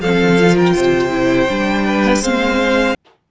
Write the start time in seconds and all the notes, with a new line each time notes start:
0.00 F3 C4 A4 F5
0.39 F4
0.54 A#4 G5
0.75 C3 C5
1.10 E4
1.48 G3 D4
1.85 B4
2.22 G#3 C4 C5 F5